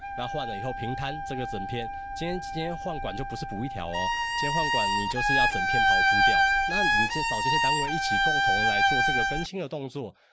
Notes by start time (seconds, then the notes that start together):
0.00 G5
3.93 A#5
5.15 G#5
5.52 G5
6.70 G#5
7.09 A#5
7.87 G5